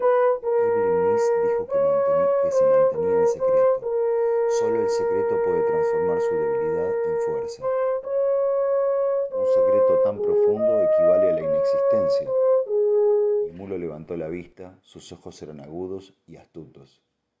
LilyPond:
\new Staff \with { instrumentName = "horn" } { \time 4/4 \tempo 4 = 142 b'4 ais'2. | cis''2 c''4 ais'4 | c''4 ais'2.~ | ais'1~ |
ais'2 c''4 cis''4~ | cis''2 c''2 | gis'4 dis''2 cis''4~ | cis''4 c''4 gis'2 | }